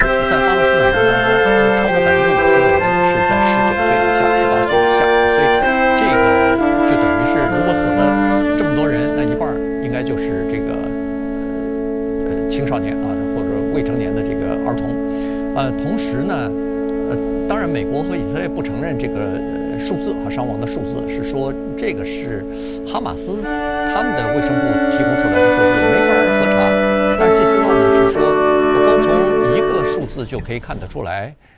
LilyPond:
<<
  \new Staff \with { instrumentName = "flute" } { \time 4/4 \tempo 4 = 64 e''4 f''4 g''4 a''4 | f''4 g''2 f''4~ | f''4 e''2.~ | e''1~ |
e''1~ | e''1~ | e''4 fis''2. | e''2 d''2 | }
  \new Staff \with { instrumentName = "clarinet" } { \time 4/4 c''1~ | c''4 d''4 c''8 ais'8 a'4~ | a'1~ | a'1~ |
a'1~ | a'1~ | a'2. b'4~ | b'4 a'8 g'8 fis'2 | }
  \new Staff \with { instrumentName = "cello" } { \time 4/4 g'4 a'4 g'4 f'4~ | f'2 e'2 | d'2 cis'2~ | cis'1~ |
cis'1~ | cis'1~ | cis'4 d'2.~ | d'4 cis'4 a2 | }
  \new Staff \with { instrumentName = "bassoon" } { \time 4/4 c'4 a8 g8 f8 e8 f8 g8 | a4 ais4 c'4 d'4 | f8 g8 a2.~ | a1~ |
a1~ | a1~ | a4 d'4 cis'4 b8 a8 | g4 a4 d2 | }
>>